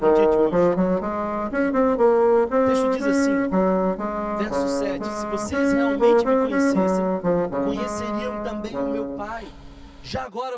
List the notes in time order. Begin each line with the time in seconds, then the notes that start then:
0.00 D#3
0.51 F3
0.76 F#3
1.00 G#3
1.51 C#4
1.72 C4
1.97 A#3
2.50 C4
2.99 C#4
3.51 F#3
3.97 G#3
4.49 C#3
4.99 G#3
5.51 C#4
5.99 A#3
6.24 C4
6.49 C#4
6.74 F#3
7.22 F3
7.51 C#3
7.74 G#3
8.71 C#3